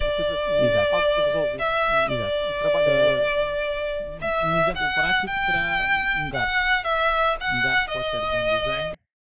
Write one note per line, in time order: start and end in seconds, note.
0.00 1.58 D5
1.58 2.08 E5
2.08 4.18 D5
4.21 4.73 E5
4.75 5.26 F#5
5.26 6.32 G5
6.33 6.83 F#5
6.83 7.36 E5
7.40 7.87 F#5
7.87 8.93 D#5